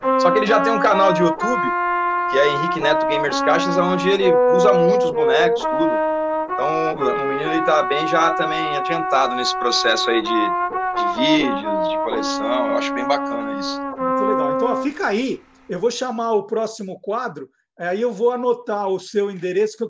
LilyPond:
\new Staff \with { instrumentName = "trombone" } { \time 4/4 \tempo 4 = 129 c'4 cis'4 dis'4 f'4~ | f'2 dis'4 cis'4~ | cis'4 b2 ais4 | dis'2 fis'4 gis'4 |
fis'1~ | fis'2 f'4 fis'8 f'8 | dis'8 cis'8 dis'4 cis'2~ | cis'2 c'2 | }